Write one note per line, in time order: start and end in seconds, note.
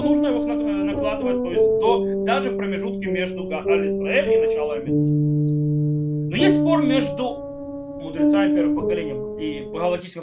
0.00 0.91 D4
0.93 1.21 C#4
1.21 1.52 B3
1.53 1.83 A3
1.83 3.04 G3
3.04 3.64 F#3
3.64 4.25 G3
4.25 4.85 A3
4.85 6.36 D3
6.38 6.97 D4
6.97 8.17 C#4
8.17 8.78 D4
8.79 10.00 G#3